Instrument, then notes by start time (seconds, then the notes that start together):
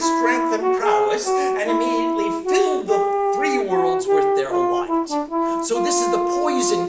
saxophone
0.00 E4
0.59 F#4
0.80 G#4
1.21 F#4
1.62 E4
2.42 F#4
2.85 G4
3.65 F#4
4.04 G4
4.47 F4
4.85 E4
5.07 D4
5.27 E4
5.69 F4